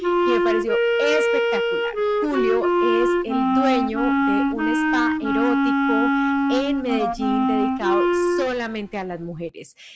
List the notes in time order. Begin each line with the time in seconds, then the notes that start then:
0.00 F4
0.66 A#4
1.93 G#4
2.31 F#4
2.59 F4
3.25 C4
3.91 C#4
4.55 D#4
5.20 C#4
6.84 C4
6.97 A#3
7.17 C4
7.80 F4